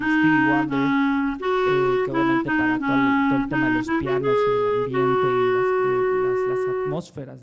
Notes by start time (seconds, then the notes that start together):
0.00 D#4
0.67 C#4
1.39 F#4
2.10 E4
2.45 D#4
2.78 C#4
3.49 D#4
3.84 E4
4.03 F#4
4.20 G#4
4.90 F#4